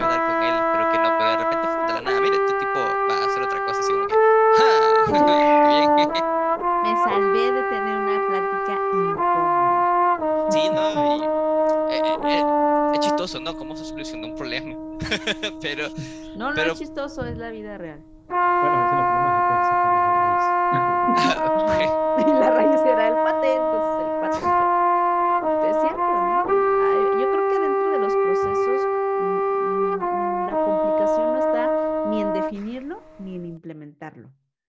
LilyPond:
\new Staff \with { instrumentName = "trombone" } { \time 4/4 \tempo 4 = 59 e'2 g'2 | a'4 d'4 e'8 f'8 g'4~ | g'4 f'4 dis'8. d'16 dis'4 | d'4 dis'2.~ |
dis'2 f'2~ | f'4 dis'2. | f'4 dis'8 f'8 g'2~ | g'4. f'8 dis'2 | }